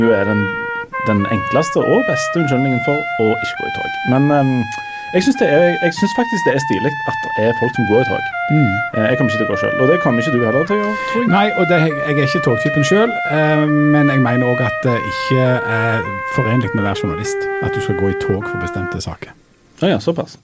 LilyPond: \new Staff \with { instrumentName = "trumpet" } { \time 4/4 \tempo 4 = 101 ais'4. c''8 cis''4 dis''4 | f''2 g''4 gis''4~ | gis''4 g''4 ais''4 a''4~ | a''4 g''4 f''4 dis''4 |
d''4 dis''8 d''8 c''4 f''4 | d''4 dis''4 f''8 dis''8 d''4 | dis''4 c''4 ais'4 c''4 | ais'8 gis'8 g'2 f'4 | }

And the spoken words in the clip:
jo er den, den enkleste og beste unnskyldningen for å ikke gå i tog. Men um, jeg syns faktisk det er stilig at det er folk som går i tog. Mm. Eh, Jeg kommer ikke til å gå sjøl, og det kommer ikke du heller til å gjøre, tror jeg. Nei, og det, jeg er ikke togtypen sjøl, men jeg mener òg at det ikke er forenlig med å være journalist. At du skal gå i tog for bestemte saker. Ja, ja, såpass.